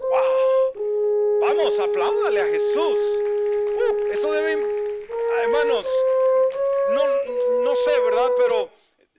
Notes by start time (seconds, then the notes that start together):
0.00 C5
0.75 G#4
5.09 A#4
5.83 C5
6.52 C#5
7.25 B4